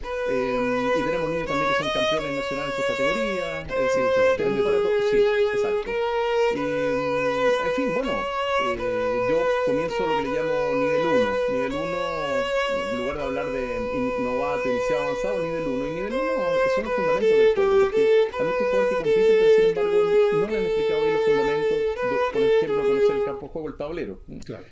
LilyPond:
\new Staff \with { instrumentName = "violin" } { \time 4/4 \tempo 4 = 82 b'2 cis''8 dis''8 cis''4~ | cis''4 c''4 gis'2 | ais'4 b'2 cis''4 | b'4. ais'8 b'2 |
cis''2 b'2~ | b'2 c''4 b'8 a'8 | g'8 a'8 b'4 a'4 gis'4 | a'2 b'8 a'8 gis'4 | }